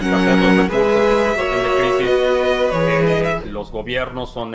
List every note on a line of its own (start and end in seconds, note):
0.00 0.68 F#3
0.00 0.68 C#4
0.00 0.68 A#4
0.00 0.69 F#5
0.68 1.34 G#3
0.68 1.35 G#4
0.68 1.37 B4
0.68 2.03 E5
1.34 2.02 A#3
1.34 2.72 F#4
1.34 2.04 C#5
2.03 2.71 B3
2.03 3.41 B4
2.03 2.70 D#5
2.70 3.39 E3
2.70 3.41 G#4
2.70 3.04 C#5
3.06 3.23 D#5
3.23 3.40 E5